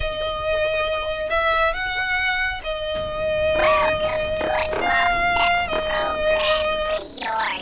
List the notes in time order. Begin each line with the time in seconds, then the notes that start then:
0.00 D#5
1.29 E5
1.73 F#5
2.63 D#5
4.80 F5
5.68 D#5